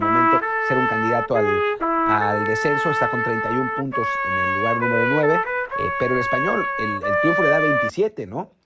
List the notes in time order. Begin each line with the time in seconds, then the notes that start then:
0.00 E4
0.41 A4
1.34 G#4
1.81 E4
2.19 A4
3.92 C#5
4.81 B4
5.22 A4
5.45 B4
5.71 C#5
7.02 D5